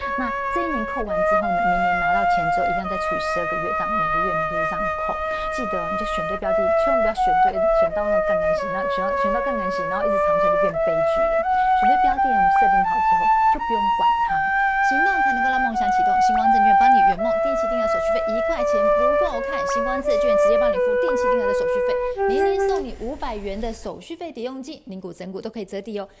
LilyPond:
\new Staff \with { instrumentName = "flute" } { \time 4/4 \tempo 4 = 84 cis''4. dis''8 f''2 | dis''1~ | dis''4 e''4 fis''8 e''8 dis''4 | cis''2 d''4 e''4 |
fis''4 g''4 a''4 ais''4 | g''2 fis''4 g''4 | e''2 d''4 cis''4 | d''4 b'2 g'4 | }